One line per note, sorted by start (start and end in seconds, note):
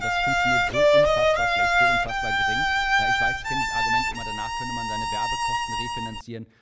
0.00 0.69 F5
0.73 1.05 D5
1.05 1.36 D#5
1.36 2.05 F5
2.08 3.44 G5
3.44 4.13 A5
4.14 6.21 A#5